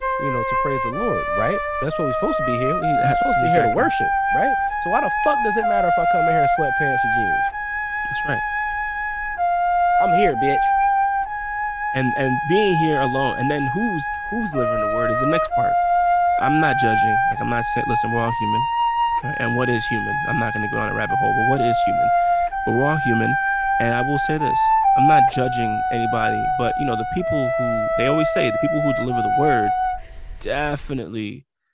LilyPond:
\new Staff \with { instrumentName = "flute" } { \time 4/4 \tempo 4 = 64 c''4 d''4 dis''4 f''4 | g''4 gis''4 f''4 g''4 | gis''2 f''4 g''4 | gis''2.~ gis''8 dis''8~ |
dis''8 f''4 g''4 gis''4 ais''8~ | ais''8 gis''2 g''8 f''4 | g''2 a''8 g''8 fis''4~ | fis''4 e''2 fis''4 | }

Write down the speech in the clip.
you know, to praise the Lord, right? That's what we're supposed to be here. We, we're supposed to be here to worship, right? So why the fuck does it matter if I come in here in sweatpants or jeans? That's right. I'm here, bitch. and and being here alone and then who's who's delivering the word is the next part i'm not judging like i'm not saying listen we're all human right and what is human i'm not going to go down a rabbit hole but what is human but we're all human and i will say this i'm not judging anybody but you know the people who they always say the people who deliver the word definitely